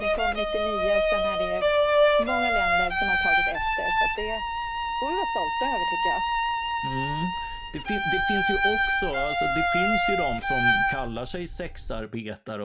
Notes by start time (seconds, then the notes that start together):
0.00 D#5
0.18 F5
0.35 D#5
1.61 D5
2.26 F5
2.90 G5
3.54 A5
4.17 A#5
7.84 G5
9.13 F5
10.41 G5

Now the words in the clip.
Den kom 99 och sen är det ju många länder som har tagit efter. Så att det får vi vara stolta över tycker jag. Mm. Det, fin det, finns ju också, alltså det finns ju de som kallar sig sexarbetare